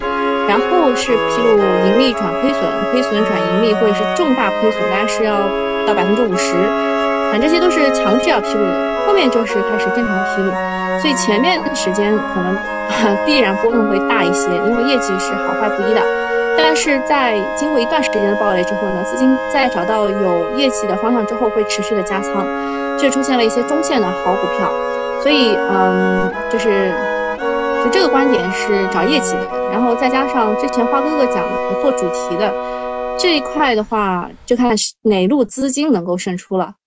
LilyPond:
<<
  \new Staff \with { instrumentName = "clarinet" } { \time 4/4 \tempo 4 = 57 cis''4. dis''8 e''4 dis''4~ | dis''4 cis''4 e''4 dis''4 | e''4 fis''4 ais''4 gis''4~ | gis''4 f''2 fis''4 |
gis''2. dis''4~ | dis''4 f''2. | fis''4 gis''4 fis''2 | dis''1 | }
  \new Staff \with { instrumentName = "violin" } { \time 4/4 gis'4 cis''8 c''8 cis''2 | c''4 gis'4 cis''4 dis''4 | cis''1 | c''4 gis'4 cis''2 |
c''1~ | c''4 cis''2.~ | cis''4 b'4 cis''8 b'8 ais'4 | b'1 | }
  \new Staff \with { instrumentName = "trombone" } { \time 4/4 f'8 fis'8 gis'2 a'8 fis'8 | dis'8 gis'8 e'4 gis'2~ | gis'4 fis'4. f'8 dis'8 cis'8 | dis'4 cis'4 gis'4 ais'4 |
dis'2. gis'4~ | gis'1 | cis'4 e'8 dis'8 cis'4 fis'4~ | fis'1 | }
  \new Staff \with { instrumentName = "bassoon" } { \time 4/4 cis'8 c'8 e8 dis8 cis4 fis4 | gis4 cis4 cis'4 c'4 | cis'8 b8 ais8 gis8 fis4 gis4~ | gis4 cis'4. c'8 ais4 |
gis1~ | gis4 cis'4 cis4 b4 | ais4 gis4 ais4 gis8 fis8 | b1 | }
>>